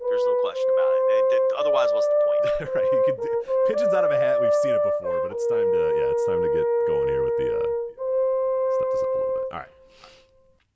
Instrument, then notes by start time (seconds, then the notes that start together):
horn
0.00 B4
0.51 C5
1.57 D5
2.64 C5
3.18 A#4
3.46 C5
3.73 D5
5.03 C5
5.31 A#4
7.97 C5